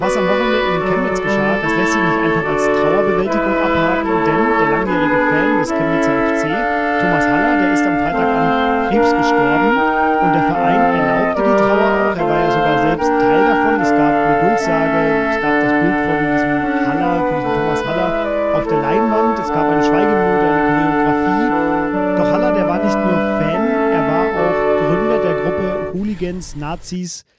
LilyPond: <<
  \new Staff \with { instrumentName = "flute" } { \time 4/4 \tempo 4 = 74 d''2 cis''4 d''4 | e''4 cis''4 b'8 a'8 e''4 | f''1 | g''4 f''8 dis''8 d''8 dis''8 f''4 |
g''4 f''4 e''4 fis''4~ | fis''2 e''8 d''8 cis''4 | fis''2. d''4 | e''2 d''2 | }
  \new Staff \with { instrumentName = "oboe" } { \time 4/4 b'4 a'2. | b'4 a'4 gis'4 a'4~ | a'2 c''4 ais'4~ | ais'4 a'4 ais'4 c''4 |
ais'4 a'2.~ | a'4 b'2 a'4~ | a'1 | b'4 a'2. | }
  \new Staff \with { instrumentName = "clarinet" } { \time 4/4 fis'2 e'4 fis'4 | e'2 d'4 e'4 | d'2 c'4 d'4 | dis'8 d'8 c'4 g'4 f'8 dis'8 |
d'2 cis'4 d'4~ | d'2 e'2 | d'1~ | d'4 cis'4 fis'2 | }
  \new Staff \with { instrumentName = "bassoon" } { \time 4/4 b4 fis8 g8 a4 d4 | gis4 a4 b4 cis'4 | d'2 a4 ais4 | dis4 f4 g4 a4 |
ais4 d4 a4 d4 | d'8 cis'8 b8 a8 gis4 a4 | d2~ d8 e8 fis4 | g4 a4 d2 | }
>>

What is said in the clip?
was am Wochenende in Chemnitz geschah, das lässt sich nicht einfach als Trauerbewältigung abhaken, denn der langjährige Fan des Chemnitzer FC, Thomas Haller, der ist am Freitag an Krebs gestorben und der Verein erlaubte die Trauer auch. Er war ja sogar selbst Teil davon. Es gab eine Durchsage, es gab das Bild von diesem Haller, von diesem Thomas Haller auf der Leinwand. Es gab eine Schweigeminute, eine Choreografie. Doch Haller, der war nicht nur Fan, er war auch Gründer der Gruppe Hooligans, Nazis,